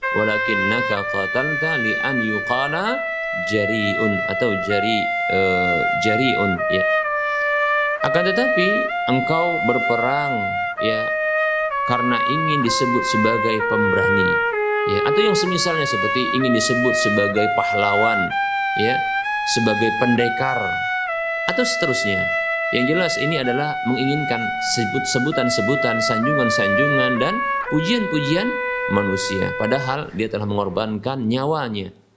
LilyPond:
\new Staff \with { instrumentName = "trumpet" } { \time 4/4 \tempo 4 = 64 c''4 d''2 e''4~ | e''4 f''2 dis''8 d''8~ | d''8 dis''4 f''2 dis''8~ | dis''8 cis''4 c''4 ais'4 gis'8~ |
gis'8 cis''4 dis''4 f''4 g''8~ | g''8 gis''4 fis''4 e''4.~ | e''4 fis''2 e''4 | d''4 cis''8 b'2~ b'8 | }